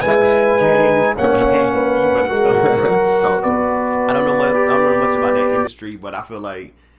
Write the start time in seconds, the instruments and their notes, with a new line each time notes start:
0.00 tuba G#3, trombone E4, horn B4, trumpet G#5
0.59 trombone D#4
1.15 tuba A#3, trombone C#4, horn C#5, trumpet F#5
1.73 horn B4
2.28 tuba G#3, trombone F#4, horn A#4
2.87 tuba F#3
3.42 tuba B3, horn B4, trumpet D5
4.54 trombone G4